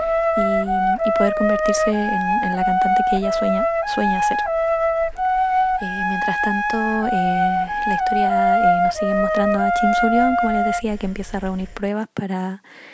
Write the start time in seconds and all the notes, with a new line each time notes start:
0.00 E5
0.65 F#5
0.97 E5
1.27 D#5
1.91 G#5
2.54 F#5
3.21 E5
3.82 G#5
4.46 E5
5.15 F#5
5.77 G#5
7.01 F#5
7.67 G#5
7.98 F#5
8.29 F5
8.94 D#5
9.57 F5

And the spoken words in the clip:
y, poder convertirse en, la cantante que ella sueña, sueña ser. Eh, mientras tanto, eh, la historia eh, nos sigue mostrando a Chim Suryon, como les decía, que empieza a reunir pruebas para